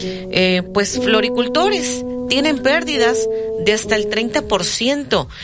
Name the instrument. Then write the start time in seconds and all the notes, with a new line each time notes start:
tuba
0.00 F#3
0.94 B3
2.93 A3
3.83 G#3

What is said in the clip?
eh, pues floricultores tienen pérdidas de hasta el 30%.